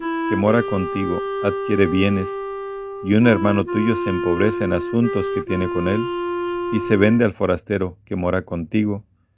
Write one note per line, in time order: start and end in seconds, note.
0.00 0.43 E4
0.43 3.16 G4
3.19 3.64 E4
3.64 4.99 F4
4.99 5.44 G4
5.45 7.23 F4